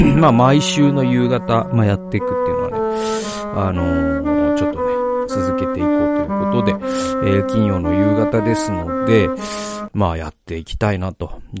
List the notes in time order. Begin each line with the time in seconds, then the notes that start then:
0.01 F#3
2.17 B3
2.70 A3
3.21 G#3
3.73 C#4
4.22 D4
4.75 B3
5.28 C4
5.77 D4
6.27 G3
6.80 C4
7.82 D4
8.34 D#4
8.85 C4
9.36 G#3